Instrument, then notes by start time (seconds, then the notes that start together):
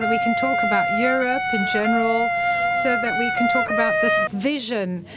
trumpet
0.00 F5
1.20 F#5
1.83 F5
3.05 F#5
3.36 F5
3.67 D#5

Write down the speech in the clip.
that we can talk about Europe in general, so that we can talk about this vision.